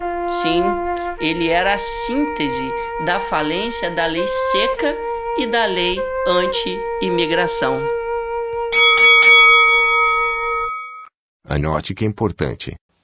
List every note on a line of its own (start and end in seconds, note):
0.00 1.15 F4
1.17 4.14 A#4
4.16 4.75 C5
4.76 5.94 A#4
5.95 6.53 C5
6.53 10.68 A#4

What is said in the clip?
sim, ele era a síntese da falência da lei seca e da lei anti-imigração. Anote que é importante.